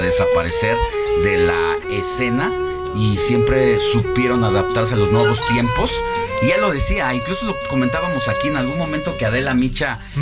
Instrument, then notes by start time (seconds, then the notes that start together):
violin
0.00 B4
0.48 A#4
0.91 G#4
1.83 F#4
3.15 G#4
4.03 F#4
4.93 G#4
5.38 A#4
5.62 B4
5.87 A#4
6.28 C5
6.74 C#5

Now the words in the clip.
desaparecer de la escena y siempre supieron adaptarse a los nuevos tiempos. Y ya lo decía, incluso lo comentábamos aquí en algún momento que Adela Micha